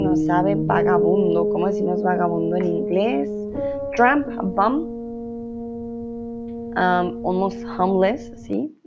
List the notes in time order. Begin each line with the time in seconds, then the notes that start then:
0.00 D#3
0.68 G#3
3.54 C#4
4.25 A#3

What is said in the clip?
no saben, vagabundo. ¿Cómo decimos vagabundo en inglés? Tramp, bum. Um, almost homeless, ¿sí?